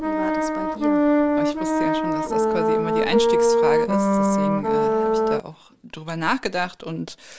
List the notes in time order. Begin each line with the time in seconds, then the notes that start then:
0.00 D#4
0.79 D4
1.54 D#4
2.29 A3
3.10 A#3
3.87 G3
4.62 A3